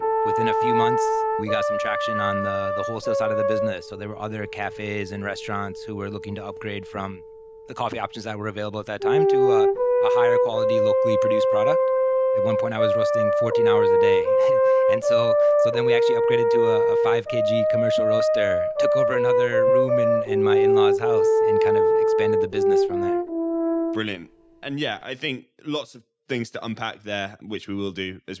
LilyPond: \new Staff \with { instrumentName = "horn" } { \time 4/4 \tempo 4 = 80 a'2 d''2 | cis''4 a'2.~ | a'1 | g'4 b'4 c''2~ |
c''4 d''4 ais'4 c''4 | d''4 ais'2 dis''4~ | dis''4 d''8 b'8 c''8 d''8 g'4 | a'2 g'8 f'8 e'4 | }